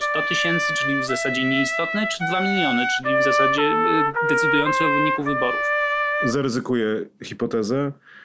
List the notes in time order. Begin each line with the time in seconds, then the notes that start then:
0.00 D5
1.07 E5
2.19 F#5
3.04 D5
3.57 A4
4.15 A#4
4.64 C5
5.25 D5